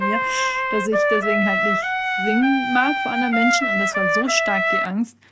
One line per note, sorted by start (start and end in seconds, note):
0.00 0.91 C5
0.91 1.22 D5
1.22 1.82 E5
1.82 2.42 F#5
2.42 3.32 G5
3.32 3.61 F5
3.61 3.91 E5
3.93 4.23 D5
4.27 4.85 E5